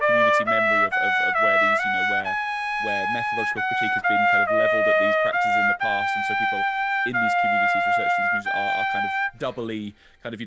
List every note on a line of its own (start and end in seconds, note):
0.00 0.44 D5
0.46 0.90 E5
0.91 1.34 F#5
1.34 1.78 E5
1.78 2.23 F#5
2.24 3.56 G#5
3.56 4.00 F#5
4.03 4.46 F5
4.46 5.32 D#5
5.32 5.77 F5
5.79 7.12 G5
7.12 8.44 F5
8.44 9.33 G5